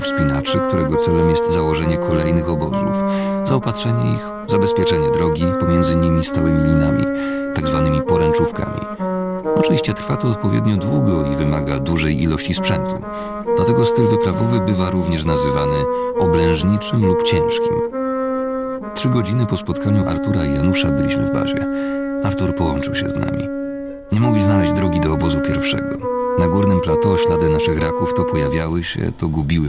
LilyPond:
\new Staff \with { instrumentName = "bassoon" } { \time 4/4 \tempo 4 = 67 cis'8 c'8 ais4 f4 g4 | gis4 ais4 c'4 cis'4~ | cis'8 c'8 ais8 gis8 fis8 dis8 gis4 | cis2 fis8 gis8 ais4 |
fis4 b4 ais8 gis8 ais4 | c'4 gis4 cis'2~ | cis'2. d'4 | cis'4 b4 ais4 b4 | }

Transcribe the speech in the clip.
wspinaczy, którego celem jest założenie kolejnych obozów, zaopatrzenie ich, zabezpieczenie drogi, pomiędzy nimi stałymi linami, tak zwanymi poręczówkami. Oczywiście trwa to odpowiednio długo i wymaga dużej ilości sprzętu, dlatego styl wyprawowy bywa również nazywany oblężniczym lub ciężkim. Trzy godziny po spotkaniu Artura i Janusza byliśmy w bazie. Artur połączył się z nami. Nie mogli znaleźć drogi do obozu pierwszego. Na górnym plateau ślady naszych raków to pojawiały się, to gubiły